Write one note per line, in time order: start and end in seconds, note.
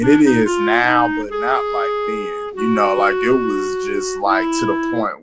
0.01 0.22 D4
0.23 0.44 D#4
0.44 0.82 F4
0.82 1.24 D#4
1.28 2.54 G#4
2.54 4.23 F#4
4.24 5.06 E4